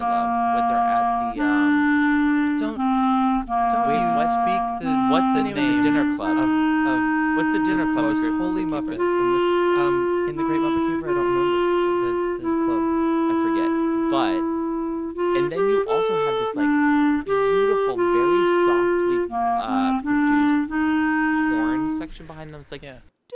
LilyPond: \new Staff \with { instrumentName = "clarinet" } { \time 4/4 \tempo 4 = 87 ais2 d'2 | c'4 ais2 c'4 | d'4 dis'2.~ | dis'4 f'2 e'4 |
f'2 e'2~ | e'2 f'8 g'8 a'4 | d'4 g'4 f'2 | ais8 c'8 d'4 dis'2 | }